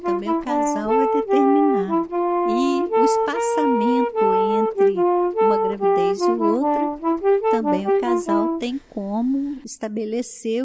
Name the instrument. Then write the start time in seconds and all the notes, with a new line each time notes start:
saxophone
0.00 F4
0.22 E4
0.44 D4
0.85 A4
1.25 G4
1.85 E4
2.07 F4
2.88 A4
3.32 A#4
4.12 A4
4.74 G4
4.92 F4
5.33 A4
5.78 G4
6.16 F4
6.37 E4
6.58 D4
6.99 E4
7.21 G4
7.40 A4
7.60 D4
7.83 G4
8.02 F4
8.23 E4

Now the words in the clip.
também o casal vai determinar. E o espaçamento entre uma gravidez e outra, também o casal tem como estabelecer